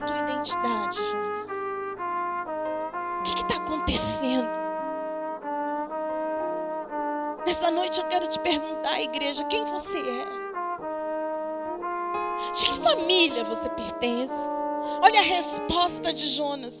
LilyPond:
\new Staff \with { instrumentName = "trombone" } { \time 4/4 \tempo 4 = 122 d'4 f'4 gis'4 g'4 | f'4 dis'4 f'2 | dis'2. d'4 | dis'2 d'4 dis'4~ |
dis'2. d'4 | g'4. f'8 dis'2 | f'2 dis'4 e'4~ | e'4 d'2. | }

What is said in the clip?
tua identidade, Jonas? O que está acontecendo? Nessa noite eu quero te perguntar, igreja, quem você é? De que família você pertence? Olha a resposta de Jonas